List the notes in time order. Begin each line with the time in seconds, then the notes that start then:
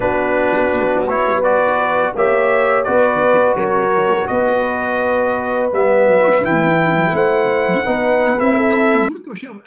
0.00 B3 D4 F#4 B4
1.07 E4 C#5
1.38 F#4 B4 D5
2.15 A#3 G4 C#5 E5
2.83 B3 F#4 B4 D5
3.54 F#3 A#4 C#5
4.27 B3 B4 D#5
5.72 G3 B3 E5
6.07 F#3
6.43 E3 E4 G5
7.13 A3 C5 F#5
7.84 B3 D#4 B4
8.39 C4 E4 E5
8.56 A4